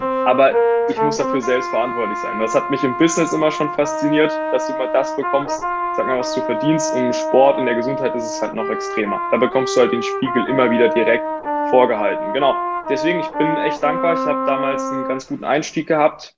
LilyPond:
\new Staff \with { instrumentName = "trombone" } { \time 4/4 \tempo 4 = 126 c'4 ais4 a8 c'8 f'4~ | f'1 | dis'2. f'8 dis'16 f'16~ | f'4 dis'2.~ |
dis'2 g'4 f'4 | g'4. f'8 dis'2 | d'4 dis'4 f'4 dis'4 | d'4 c'2. | }